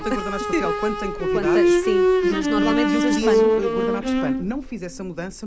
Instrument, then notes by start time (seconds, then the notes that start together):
viola
0.00 G#4
1.19 F#4
1.43 F4
1.83 F#4
2.23 F4
2.31 D#4
2.41 D4
3.21 A3
3.61 A#3
4.02 C4